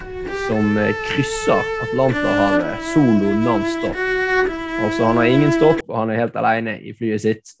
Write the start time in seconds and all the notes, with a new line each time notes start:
0.00 F#4
0.27 G4
0.52 A4
2.12 D4
2.61 E4
3.93 F#4
4.47 E4